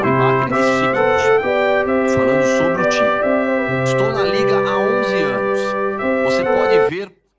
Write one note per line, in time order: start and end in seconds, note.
0.00 0.47 C3
0.00 0.49 E4
0.00 0.46 G4
0.00 0.49 C5
0.47 0.93 C4
0.47 0.95 G4
0.47 1.38 C5
0.47 0.93 E5
0.93 1.17 B3
0.93 1.40 A4
0.93 1.38 F#5
1.18 1.41 A3
1.38 1.85 B3
1.38 6.45 G4
1.38 1.87 D5
1.38 1.84 G5
1.85 2.75 C4
1.85 2.78 C5
1.85 2.76 E5
2.75 3.21 B3
2.75 3.22 D5
2.75 3.46 D5
3.22 3.67 C4
3.22 4.13 E5
3.46 3.57 C5
3.57 3.68 B4
3.67 4.13 C3
3.67 4.13 C5
4.13 5.96 G3
4.13 5.96 B4
4.13 5.98 D5
5.98 6.45 C4
5.98 6.89 C5
5.98 6.42 E5
6.42 6.67 B3
6.42 6.89 A4
6.42 6.88 F#5
6.67 6.89 A3